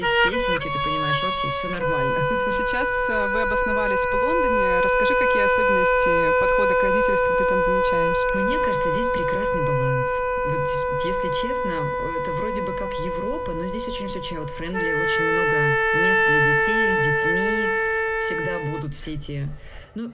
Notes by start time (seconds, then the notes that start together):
0.01 A#4
0.31 B4
0.59 C#5
1.79 B4
14.72 A4